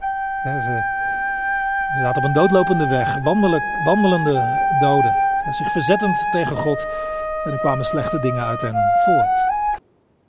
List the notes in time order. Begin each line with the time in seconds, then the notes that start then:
0.00 G5
3.21 G#5
4.33 G5
5.41 G#5
6.53 D#5
8.71 F5
9.22 F#5
9.49 G#5